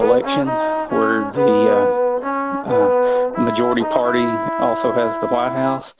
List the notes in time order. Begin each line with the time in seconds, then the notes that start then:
0.00 B3
0.24 C#4
0.45 D#4
0.89 C#4
1.34 B3
2.21 C#4
2.68 B3
3.33 E4
3.81 D#4
4.03 E4